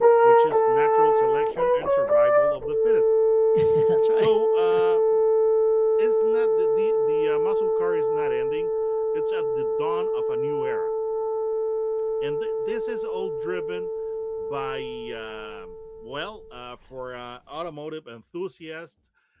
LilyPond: \new Staff \with { instrumentName = "horn" } { \time 4/4 \tempo 4 = 115 ais'4 a'2 b'8 cis''8 | d''4 a'2.~ | a'1~ | a'1~ |
a'1~ | a'1~ | a'1~ | a'1 | }